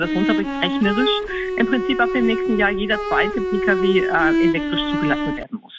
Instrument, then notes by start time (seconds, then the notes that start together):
viola
0.03 D#4
0.42 C#4
0.82 G#4
1.28 F#4
2.92 G#4
3.33 F#4
4.19 E4
4.55 D4